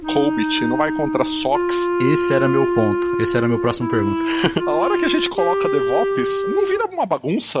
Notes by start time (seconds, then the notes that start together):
0.00 D#4
1.51 F4
3.77 E4
4.56 F4
5.34 G4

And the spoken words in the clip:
Cobit, não vai contra SOX. Esse era meu ponto. Esse era meu próximo pergunta. a hora que a gente coloca DevOps, não vira uma bagunça.